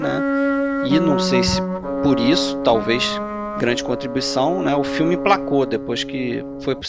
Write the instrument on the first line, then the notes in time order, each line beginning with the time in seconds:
bassoon
0.00 C#4
0.89 F#3
1.81 C#3
2.72 G#3
3.64 C#3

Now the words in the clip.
né? E não sei se por isso, talvez grande contribuição, né? O filme emplacou depois que foi pro